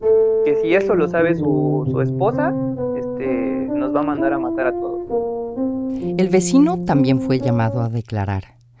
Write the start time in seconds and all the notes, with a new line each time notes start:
0.01 A3
0.69 G3
0.92 F3
1.18 E3
1.37 D3
1.85 C3
2.30 C4
2.76 B3
3.23 C4
3.67 D4
4.16 E4
4.60 F4
5.10 A#3
5.56 C4
6.00 F3
6.91 C4
7.39 C#4